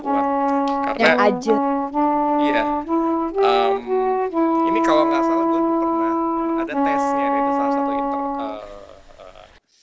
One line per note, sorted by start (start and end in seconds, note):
0.00 0.95 C#4
0.97 1.42 B3
1.42 1.90 C#4
1.90 2.84 D4
2.84 3.31 E4
3.31 3.79 G4
3.83 4.29 F#4
4.29 6.67 E4
6.67 8.58 C#4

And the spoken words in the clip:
kuat karena yang ajak iya um, ini kalau nggak salah gue dulu pernah pernah ada tesnya deh. Itu salah satu inter uh, uh,